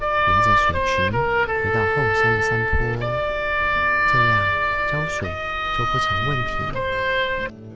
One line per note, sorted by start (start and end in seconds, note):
0.00 0.73 D5
0.73 1.10 C5
1.12 1.47 A#4
1.47 2.97 A4
3.00 5.23 D5
5.23 6.73 D#5
6.74 7.49 C5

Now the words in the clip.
沿着水群流到后山的山坡，这样浇水就不成问题了。